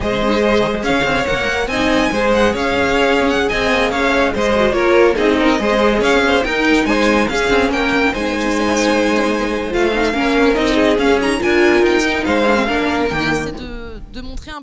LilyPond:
<<
  \new Staff \with { instrumentName = "violin" } { \time 4/4 \tempo 4 = 142 dis''2 f''4 fis''4 | gis''4. fis''8 f''4.~ f''16 fis''16~ | fis''16 gis''4 f''4 dis''4 cis''8.~ | cis''16 dis''2 f''4 g''8.~ |
g''16 gis''4 f''4 g''4 gis''8.~ | gis''2. f''4~ | f''4 dis''4 f''8 ais''8 gis''4 | g''4 f''2 g''4 | }
  \new Staff \with { instrumentName = "violin" } { \time 4/4 c''2 cis''2 | dis''4 c''4 cis''2~ | cis''16 dis''4 cis''4 c''4 ais'8.~ | ais'16 gis'8 ais'8 c''4 cis''8 c''8 ais'8.~ |
ais'16 c''4 gis'4 ais'4 c''8.~ | c''1 | ais'4. gis'4. ais'4~ | ais'4 c''4 ais'2 | }
  \new Staff \with { instrumentName = "viola" } { \time 4/4 gis'2. ais'4 | dis'4 gis'2.~ | gis'2~ gis'8. fis'8 f'8.~ | f'16 dis'4 gis'2 dis'8.~ |
dis'4~ dis'16 cis'2 dis'8.~ | dis'2. f'8 dis'8 | cis'4 dis'4 cis'8 dis'8 f'4~ | f'8 dis'4 d'16 c'16 d'4 ais4 | }
  \new Staff \with { instrumentName = "cello" } { \time 4/4 gis2 cis'8 c'8 ais4 | c'4 gis4 cis'2~ | cis'16 c'4 cis'4 gis4 ais8.~ | ais16 c'4 gis4 cis'4 dis'8.~ |
dis'16 gis4 cis'8 c'8 ais4 gis8.~ | gis2. a4 | ais4 c'4 cis'4 d'4 | dis'4 gis4 ais4 dis4 | }
>>